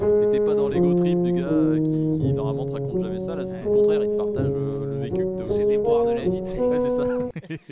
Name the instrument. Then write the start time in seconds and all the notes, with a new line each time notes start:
tuba
0.00 G#3
0.74 F3
1.46 D#3
2.22 C#3
2.92 F#3
3.63 G#3
4.37 C#3
5.11 F#3
5.48 G#3
5.84 A#3
6.24 F#3
6.57 B3